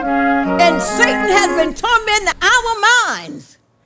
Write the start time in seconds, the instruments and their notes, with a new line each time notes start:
0.00 bassoon C#4, clarinet C#4, oboe G#4, flute F5
0.43 bassoon F#3, oboe A#4, flute D#5
0.65 clarinet C4
0.77 clarinet A#3
0.86 bassoon G#3, clarinet C4, oboe G#4
1.27 bassoon C#3, clarinet F4, flute C#5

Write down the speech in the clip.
And Satan has been tormenting our minds